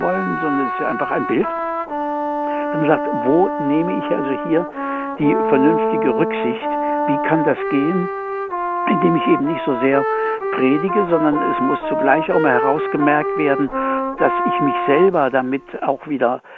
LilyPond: \new Staff \with { instrumentName = "trombone" } { \time 4/4 \tempo 4 = 127 fis'2. e'4 | d'1~ | d'2 cis'4 a4~ | a2 d'2 |
g'2 f'2 | e'4 a'4 g'4 f'8 e'8 | f'4 dis'4 ais'8 a'8 g'8 f'8 | g'4 c'4 f'2 | }